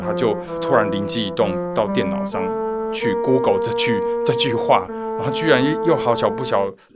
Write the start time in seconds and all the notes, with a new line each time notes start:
0.00 F3
0.45 E3
1.39 F3
1.85 G3
2.30 A3
3.00 A#3
4.87 A3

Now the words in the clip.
他就突然灵机一动，到电脑上 去 Google 这句这句话。然后居然又好巧不巧